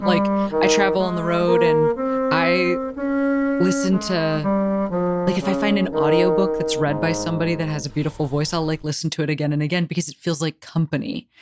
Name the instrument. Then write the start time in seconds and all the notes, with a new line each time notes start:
bassoon
0.00 G3
0.50 D#3
0.97 G#3
1.46 A#3
1.95 C4
2.96 C#4
3.91 G#3
4.42 G3
4.89 F3
5.40 C#3
5.92 D#3
6.86 G#2